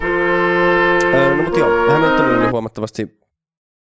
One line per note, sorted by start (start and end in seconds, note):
0.00 1.50 F3
0.00 2.03 F4
0.00 1.49 A4
0.00 1.52 C5
1.50 2.00 A#3
1.50 2.39 A#4
1.50 2.01 C#5
2.01 2.52 C4
2.01 2.52 D#4
2.01 2.51 D#5
2.39 2.51 G#4